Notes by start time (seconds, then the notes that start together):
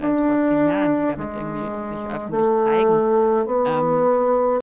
0.00 D4
1.16 G#3
2.30 A3
3.45 B3